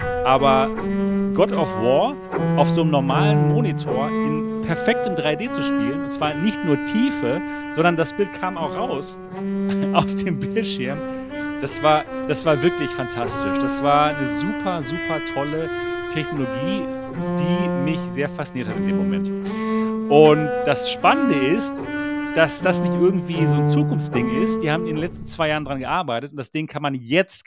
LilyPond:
\new Staff \with { instrumentName = "double bass" } { \time 4/4 \tempo 4 = 77 b8 a8 g4 fis4 e4 | d4 a4 b4 cis'4 | d'2. fis4 | g2 c'8 d'8 e'8 c'8 |
f'4 cis'4 d'4 e'4 | f'4 c'4 f2 | g4 a4 b4 cis'4 | d'4 f4 d4 a4 | }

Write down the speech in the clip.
aber God of War auf so einem normalen Monitor in perfektem 3D zu spielen, und zwar nicht nur Tiefe, sondern das Bild kam auch raus aus dem Bildschirm. Das war, das war wirklich fantastisch. Das war eine super, super tolle Technologie, die mich sehr fasziniert hat in dem Moment. Und das Spannende ist, dass das nicht irgendwie so ein Zukunftsding ist. Die haben in den letzten zwei Jahren daran gearbeitet und das Ding kann man jetzt